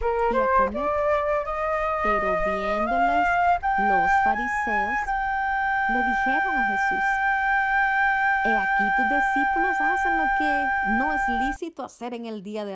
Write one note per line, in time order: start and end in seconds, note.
0.01 0.33 A#4
0.33 0.69 C5
0.73 1.45 D5
1.45 2.86 D#5
2.86 3.58 F5
3.61 4.32 G5
4.32 5.05 G#5
5.06 11.56 G5